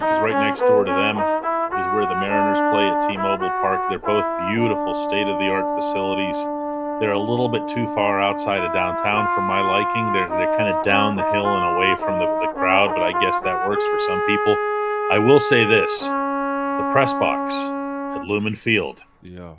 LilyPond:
\new Staff \with { instrumentName = "trombone" } { \time 4/4 \tempo 4 = 105 dis'8 cis'8 b8 cis'8 dis'8 e'8 fis'4 | d'4. e'8 fis'4 e'4 | d'1~ | d'2. e'4 |
f'2 dis'4 cis'8 dis'8 | f'4 dis'4 cis'8 dis'8 f'8 fis'8 | gis'1 | cis'1 | }